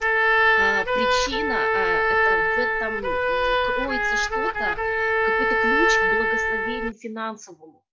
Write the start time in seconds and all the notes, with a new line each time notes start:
0.01 A4
0.85 B4
1.31 A4
3.03 B4
3.88 G#4
4.30 A4
4.54 G#4
4.76 A4